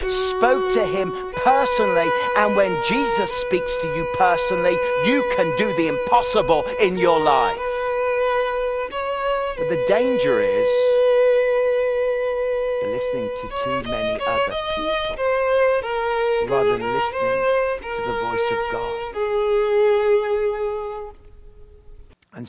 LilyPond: \new Staff \with { instrumentName = "violin" } { \time 4/4 \tempo 4 = 91 fis'2 b'2 | ais'4 b'2.~ | b'2~ b'8 ais'4 b'8~ | b'4. cis''4 b'4.~ |
b'1~ | b'8 cis''8 dis''8 cis''8 dis''4 c''4 | ais'4 gis'8 ais'8 c''4 ais'4~ | ais'4 gis'2. | }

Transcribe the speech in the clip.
spoke to him personally. And when Jesus speaks to you personally, you can do the impossible in your life. But the danger is you're listening to too many other people rather than listening to the voice of God. And